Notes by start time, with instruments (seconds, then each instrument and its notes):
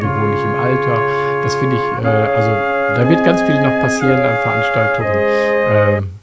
0.00 tuba C#3, trombone F4, horn G#4, trumpet C#5
1.99 tuba C#4, trombone G#4, horn C#5, trumpet F5
3.01 tuba C4, horn D#5, trumpet G#5
4.00 tuba C#4, horn C#5, trumpet F5
5.00 tuba G#3, horn C5, trumpet D#5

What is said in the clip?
wie wohne ich im Alter. Das finde ich, äh, also da wird ganz viel noch passieren an Veranstaltungen, äh,